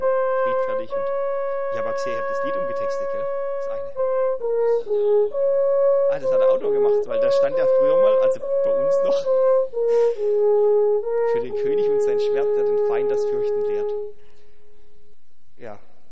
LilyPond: \new Staff \with { instrumentName = "horn" } { \time 4/4 \tempo 4 = 136 c''2 cis''2~ | cis''1~ | cis''4 c''4 ais'4 gis'4 | cis''2 c''4 gis'4 |
cis''4 c''2 cis''4~ | cis''4 c''4 ais'4 gis'4~ | gis'4 ais'4 gis'2~ | gis'1 | }